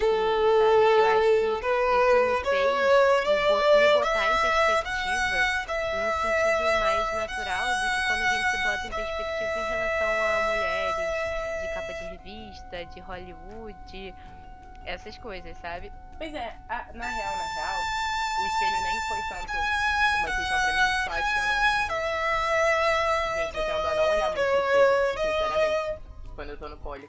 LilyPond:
\new Staff \with { instrumentName = "violin" } { \time 4/4 \tempo 4 = 74 a'2 b'4 cis''4 | d''4 e''4 fis''4 e''4~ | e''4 fis''2 e''4~ | e''2. fis''4~ |
fis''1~ | fis''4 a''2. | gis''4 fis''4 gis''4 e''4~ | e''4 dis''4 cis''4 dis''4 | }